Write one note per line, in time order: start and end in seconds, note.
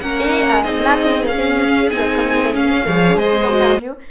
0.00 0.63 A#3
0.00 0.64 C#4
0.00 0.64 A#4
0.00 0.62 F#5
0.62 1.26 C4
0.62 1.27 D#4
0.62 2.85 G#4
0.62 1.25 D#5
1.26 1.89 C#4
1.26 1.91 C#4
1.26 1.89 F5
1.89 2.54 C4
1.89 2.53 D#4
1.89 2.53 G#5
2.53 2.84 C#4
2.53 2.86 C#4
2.53 3.18 F5
2.86 3.15 F3
2.86 3.48 G#4
2.86 3.16 C#5
3.15 3.78 G#3
3.15 3.79 C5
3.15 3.79 D#5
3.48 3.79 F#4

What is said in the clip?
Et euh, ma communauté YouTube, comme vous l'avez vu, je fais beaucoup d'interviews